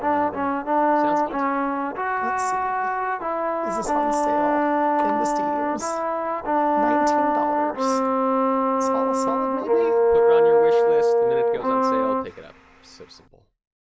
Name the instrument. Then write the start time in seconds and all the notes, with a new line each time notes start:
trombone
0.00 D4
0.33 C#4
0.65 D4
1.30 C#4
1.96 F#4
3.20 E4
3.87 D4
5.79 E4
6.45 D4
7.74 C4
9.65 A#3
11.62 C4